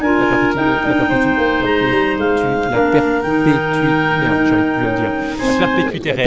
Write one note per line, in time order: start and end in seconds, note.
0.00 0.54 D4
0.00 0.56 F4
0.00 1.09 A#4
0.00 0.54 G#5
0.56 0.83 D#4
0.56 2.70 D#4
0.56 1.63 G5
0.83 1.09 D4
1.09 1.36 C4
1.09 2.69 C5
1.37 1.62 A#3
1.62 1.89 G#3
1.62 2.18 A#5
1.91 2.16 G3
2.16 2.70 G#3
2.16 3.22 F5
2.71 3.23 A#3
2.71 3.24 D4
2.71 5.38 A#4
3.22 4.30 D#3
3.22 5.90 D#4
3.22 5.36 G5
4.30 4.82 D#4
4.82 5.36 C#4
5.37 5.90 C4
5.37 5.90 C5
5.37 5.90 G#5